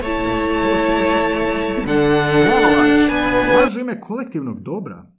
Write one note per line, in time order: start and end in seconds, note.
0.00 1.84 A3
0.00 1.87 E4
0.00 1.85 C#5
0.00 1.86 A5
1.85 2.46 D3
1.85 3.68 D4
1.85 3.08 A4
1.85 3.08 F#5
2.48 3.09 D4
3.08 3.68 B3
3.08 3.68 B4
3.08 3.68 G#5